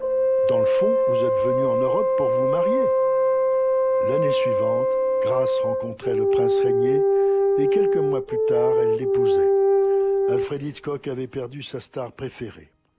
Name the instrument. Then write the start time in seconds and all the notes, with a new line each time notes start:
horn
0.00 C5
6.02 G4
8.28 A4
9.00 G4